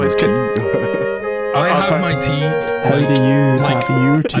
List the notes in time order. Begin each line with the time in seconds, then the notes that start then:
0.00 G#3 G#4 C5 D#5
0.60 G3 A#4 C#5
1.19 G#3 G#4 C5
1.79 C#4 C#5 F5
2.10 C4
2.39 A#3 A#4 G5
2.97 G#3 D#4 C5 G#5
3.58 C#4 F4 F5
3.89 A#4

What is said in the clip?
It's ca- I I'll have try- my tea. how like- do you like have your a tea?